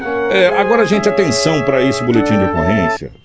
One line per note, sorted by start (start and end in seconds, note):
0.00 0.46 A#3
0.00 0.46 C#4
0.00 0.46 A#4
0.00 0.44 F#5
0.46 0.89 G#3
0.46 2.11 G#4
0.46 0.90 C5
0.46 0.92 G#5
0.91 2.10 C#4
0.91 2.12 C#5
0.91 2.11 E5
2.10 2.54 D4
2.10 2.97 A4
2.10 2.53 D5
2.10 2.30 F#5
2.30 2.52 G5
2.53 2.97 C#4
2.53 2.97 E5
2.53 2.97 A5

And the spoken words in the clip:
É, agora, gente, atenção para esse boletim de ocorrência.